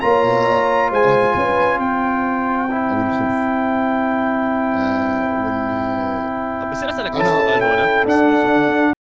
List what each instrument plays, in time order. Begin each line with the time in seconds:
0.00 tuba A#3, trombone F4, horn C#5, trumpet A#5
0.90 tuba G#3, horn C5, trumpet G#5
1.35 tuba C#4, horn B4
1.77 tuba C4, horn C5, trumpet G5
2.70 trombone E4
7.13 tuba C#4, horn A4, trumpet A5
7.60 trumpet G5
8.05 tuba D4, trombone D4, trumpet F#5